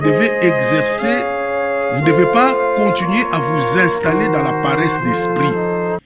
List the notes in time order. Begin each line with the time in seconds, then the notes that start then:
0.00 G#3 G#4 C5 D#5
0.98 C#4 C#5 F5
2.01 A3 F4 C5
3.00 A#3 A#4 C#5
4.02 D#3 F#4 C5
5.00 F3 F4 A4
5.53 D#4